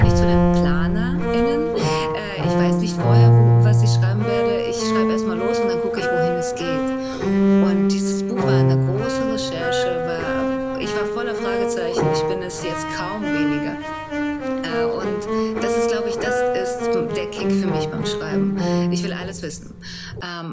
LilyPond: \new Staff \with { instrumentName = "double bass" } { \time 4/4 \tempo 4 = 100 f2 ais4 dis4 | f4 ais,2 ais4 | a4 ais4 b4 c'4 | g2 c4 c'4 |
b4 c'4 gis4 ais4 | dis4 dis'4 d'4 dis'8 d'8 | c'8 ais8 gis8 a8 ais4 b4 | ais8 gis8 g8 dis8 gis8 g8 f4 | }